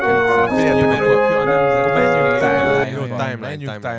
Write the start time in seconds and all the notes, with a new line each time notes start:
0.00 A#3 F#4 A#4 F#5
0.27 F4
0.46 C4 D#4 G#4 G#5
0.95 G#3 G#4 C5
1.44 C#4 C#5 F5
1.94 B3
2.39 A#3 C#4 F#5
2.65 G#3